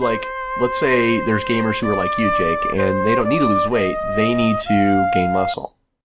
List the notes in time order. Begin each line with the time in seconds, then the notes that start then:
0.00 C5
1.82 D5
2.77 C5
3.23 D5
3.70 D#5
4.65 F5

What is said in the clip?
Like, let's say there's gamers who are like you, Jake, and they don't need to lose weight; they need to gain muscle.